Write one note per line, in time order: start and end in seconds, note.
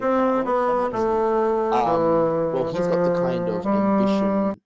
0.00 0.44 C4
0.44 0.90 B3
0.92 1.83 A3
1.83 2.72 E3
2.72 3.63 F3
3.63 4.54 G3